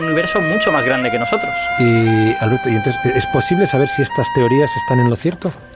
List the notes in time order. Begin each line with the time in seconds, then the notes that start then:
0.00 D#5
1.01 F5
2.05 G5
4.09 A#5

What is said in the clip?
universo mucho más grande que nosotros. Y, Alberto, ¿y entonces ¿es posible saber si estas teorías están en cierto?